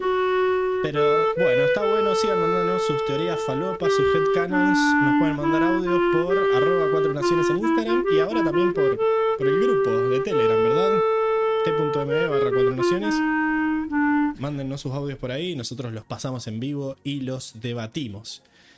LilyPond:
\new Staff \with { instrumentName = "clarinet" } { \time 4/4 \tempo 4 = 134 fis'2 a'4 b'4 | a'1~ | a'8 g'4. d'2 | e'4 f'4 g'2 |
f'4 e'8 f'8 g'8 e'8 f'8 g'8 | a'4 g'2 a'4~ | a'2. ais'8 gis'8 | g'8 f'8 dis'2 d'4 | }